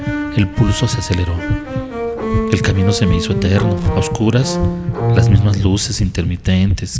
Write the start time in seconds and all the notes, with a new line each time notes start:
0.00 D4
0.53 D#4
1.38 D4
1.65 C4
1.90 A#3
2.21 A3
2.76 A#3
3.02 A3
3.30 G3
3.61 F3
3.86 D#3
4.41 F3
4.97 A#2